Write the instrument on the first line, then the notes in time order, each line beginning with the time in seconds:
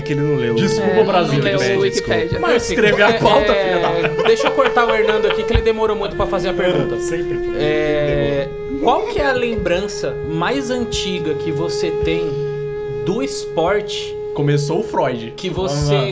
viola
0.00 A4
1.10 A#4
3.30 A4
6.11 F4
8.34 G#4